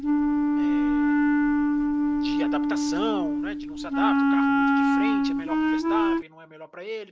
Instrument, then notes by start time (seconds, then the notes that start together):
clarinet
0.00 D4
3.89 C#4
5.45 D#4
5.81 E4